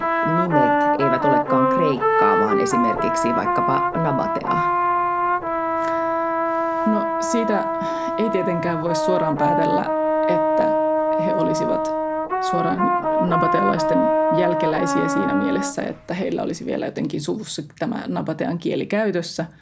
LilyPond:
\new Staff \with { instrumentName = "trombone" } { \time 4/4 \tempo 4 = 122 e'4 d'4 e'8 d'8 c'4 | a'4 g'8 f'8 e'4 f'4 | e'4 f'2 e'4~ | e'1~ |
e'2 dis'4 d'4 | dis'1~ | dis'4 fis'4 f'8 dis'8 f'4 | dis'2 cis'2 | }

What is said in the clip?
nimet eivät olekaan kreikkaa, vaan esimerkiksi vaikkapa Nabateaa? No siitä ei tietenkään voi suoraan päätellä, että he olisivat suoraan nabatealaisten jälkeläisiä siinä mielessä, että heillä olisi vielä jotenkin suvussa tämä nabatean kieli käytössä,